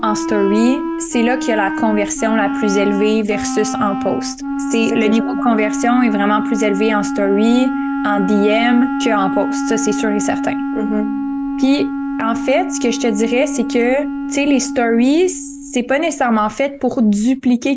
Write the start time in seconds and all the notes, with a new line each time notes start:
0.00 E4
1.08 D#4
2.14 C#4
3.26 C4
4.36 C#4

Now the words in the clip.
en story, c'est là qu'il y a la conversion la plus élevée versus en post. C'est le niveau de conversion est vraiment plus élevé en story, en DM qu'en post. Ça, c'est sûr et certain. Mm-hmm. Puis en fait, ce que je te dirais, c'est que, tu sais, les stories, c'est pas nécessairement fait pour dupliquer